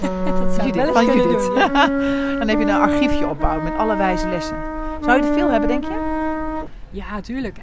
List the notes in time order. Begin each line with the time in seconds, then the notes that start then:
0.00 F#3
0.84 B3
1.64 C#4
2.49 D4
3.38 D#4
5.00 D4
5.81 D#4